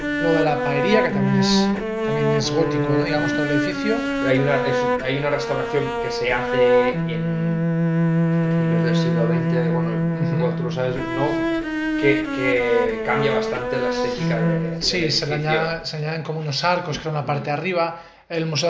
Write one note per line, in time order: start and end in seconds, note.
0.00 0.47 D4
0.47 1.10 B3
1.10 1.74 G3
1.79 2.43 A3
2.43 3.07 D3
3.07 3.72 D4
3.72 4.35 C#4
4.35 4.99 B3
5.00 6.29 A#3
6.32 6.93 B3
6.93 10.96 E3
10.98 11.62 E4
11.62 12.25 D#4
12.25 12.57 C#4
12.57 12.89 B3
12.90 13.54 A3
13.57 14.17 B3
14.17 14.82 E3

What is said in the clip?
luego de la Paería, que también es, también es gótico, ¿no? digamos, todo el edificio. Hay una, hay una restauración que se hace en principios del siglo XX, bueno, igual tú lo sabes, ¿no? Que, que, cambia bastante la estética de. Sí, se, se, añaden como unos arcos, creo, en la parte de arriba el Museo